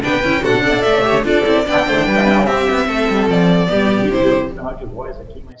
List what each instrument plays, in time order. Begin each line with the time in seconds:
0.00 cello B3, viola D4, violin B4 G5
0.23 cello C#4, viola E4
0.39 cello D4, viola F#4, violin A4 F#5
0.63 viola A4, violin D5
0.81 cello A3, violin E5
1.02 viola G4, violin C#5
1.24 cello D4, viola F4, violin A4 D5
1.45 cello C4, viola E4
1.65 cello B3, viola D4, violin D5 G5
1.86 cello A3, violin C5
2.06 cello G3, violin B4
2.44 cello C4, viola C4, violin G4 E5
2.70 cello B3
2.87 cello A3, violin A4
3.09 cello G3
3.27 cello F3, violin D5
3.66 viola B3, violin G4
3.72 cello G3
4.08 cello C3, viola E4, violin C5